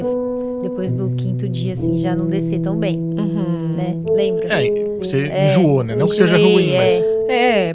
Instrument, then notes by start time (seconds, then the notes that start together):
tuba
0.00 B3
0.86 B2
1.79 E3
4.04 A3
4.52 G#3
4.98 F#3
5.89 G#3
6.80 A3